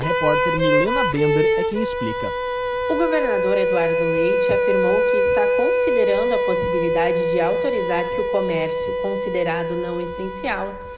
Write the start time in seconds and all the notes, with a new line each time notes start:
0.02 B4
0.58 C5
0.85 B4
1.16 A4
1.74 B4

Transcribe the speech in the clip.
repórter Milena Bender é quem explica. O governador Eduardo Leite afirmou que está considerando a possibilidade de autorizar que o comércio, considerado não essencial,